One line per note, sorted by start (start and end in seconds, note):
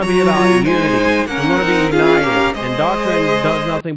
0.00 0.65 F#3
0.00 0.35 F#4
0.00 0.63 C#5
0.00 0.64 A#5
0.35 0.64 F4
0.63 1.26 G#3
0.63 1.27 D#4
0.63 1.26 C5
0.63 1.26 G#5
1.26 1.57 A#3
1.26 1.60 C#4
1.26 1.92 A#4
1.26 1.89 F#5
1.60 1.92 C4
1.60 1.91 D#4
1.91 2.54 C#4
1.91 2.22 F4
1.91 2.22 G#4
1.91 2.53 F5
2.22 2.54 G4
2.22 2.54 A#4
2.53 3.81 G#3
2.53 3.81 G#4
2.53 3.81 C5
2.53 3.79 D#5